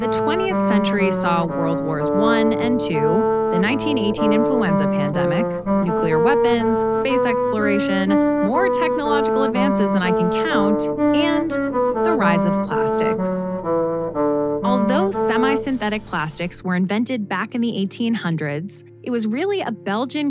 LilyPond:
\new Staff \with { instrumentName = "bassoon" } { \time 4/4 \tempo 4 = 123 a4 g4 fis4 cis4 | d2 a4. a,8~ | a,8 d4 g4 f4 g8 | a8 ais4 a4 b4 cis'8~ |
cis'8 d'4 b4 a4 g8~ | g8 a4 d4 d'4 cis'8 | b8 a8 g4 a4 fis4 | e4 d4 g4 a4 | }